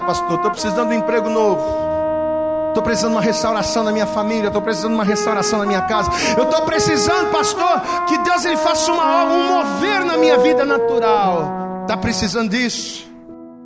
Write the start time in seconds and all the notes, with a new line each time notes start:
0.00 F4
0.57 D#4
5.04 G#4
5.65 F#4
5.92 F4
6.21 D#4
6.72 G#4
7.55 F#4
7.87 F4
8.43 D#4
8.99 C#4
10.11 B3
10.65 A#3
11.21 F#3